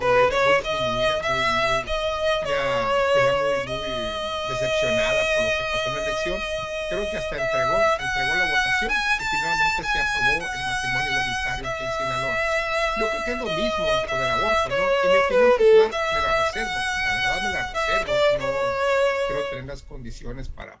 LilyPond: \new Staff \with { instrumentName = "violin" } { \time 4/4 \tempo 4 = 98 b'8 cis''8 dis''4 e''4 dis''4 | cis''2 dis''2~ | dis''1 | e''4 fis''4. gis''8 a''4 |
gis''4 fis''2 e''4~ | e''2 dis''4 e''4 | cis''4 b'8 a'8 e''4 fis''4~ | fis''4 e''8 d''8 cis''2 | }